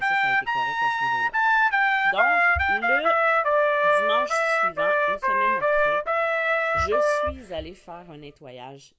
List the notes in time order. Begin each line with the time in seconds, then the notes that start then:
0.00 G5
0.46 A#5
1.32 A5
1.71 G5
2.16 F5
2.59 G5
2.81 F5
3.04 E5
3.44 D5
4.29 E5
4.76 D5
5.22 C5
5.61 D5
6.06 E5
6.91 D5